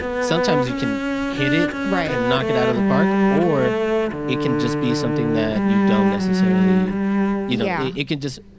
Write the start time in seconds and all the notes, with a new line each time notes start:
0.00 B3
0.67 C#4
1.36 D4
1.71 C#4
2.06 B3
2.40 A3
2.75 G3
3.42 A3
4.12 D3
5.54 G3
6.18 F#3
6.89 G3